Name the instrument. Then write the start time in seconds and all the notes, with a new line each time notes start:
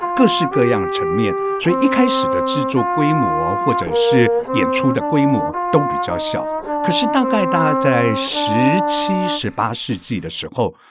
trombone
0.00 F4
0.51 G4
1.66 C4
2.75 F4
3.88 A#3
4.44 C4
4.97 D4
5.53 F4
6.08 D#4
6.64 D4
7.19 C4
8.31 D4